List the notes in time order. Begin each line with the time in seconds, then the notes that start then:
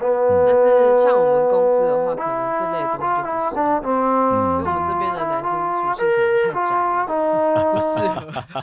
0.00 B3
2.17 E4
3.00 F4
3.24 E4
3.55 D4
3.82 C4
4.64 F4
5.16 E4
5.43 F4
5.98 A#4
6.54 F4
7.07 D#4